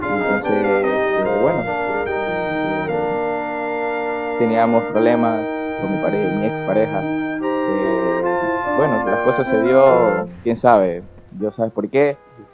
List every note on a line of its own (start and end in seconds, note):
0.00 0.23 D4
0.00 0.20 F4
0.00 0.41 G#4
0.00 0.42 F5
0.20 0.42 C4
0.20 0.40 D#4
0.41 0.82 B3
0.41 0.82 D4
0.41 1.23 G4
0.41 0.63 G5
0.63 0.83 F5
0.82 1.01 C4
0.82 1.65 D#4
0.82 1.24 D#5
1.01 1.21 G3
1.23 1.45 G#3
1.23 1.64 C5
1.23 2.06 F5
1.46 1.64 F3
1.64 1.85 A#3
1.64 2.06 D4
1.64 7.41 A#4
1.87 2.05 G#3
2.05 2.26 G3
2.05 2.89 D#4
2.05 2.88 G5
2.27 2.46 F3
2.46 2.87 D#3
2.87 4.91 A#3
2.87 4.95 D4
2.87 4.93 F5
4.91 5.74 D#4
4.91 7.39 D#4
4.91 7.41 G5
5.78 6.99 D#3
6.99 7.82 D#4
7.39 8.22 G4
7.39 8.63 C5
7.39 8.24 A#5
7.83 8.21 E4
8.21 8.39 F4
8.21 9.44 F4
8.21 9.05 A5
8.39 8.59 E4
8.63 8.83 D4
8.63 9.45 D5
8.83 9.04 C4
9.04 9.45 A#3
9.04 9.64 G5
9.44 9.86 C4
9.44 9.85 E4
9.44 10.29 C5
9.64 10.26 F5
9.85 10.29 F3
9.85 10.26 A4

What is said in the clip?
Y entonces, este, bueno, eh, teníamos problemas con mi, pareja, mi ex pareja. Eh, bueno, las cosas se dio, quién sabe, yo sabes por qué.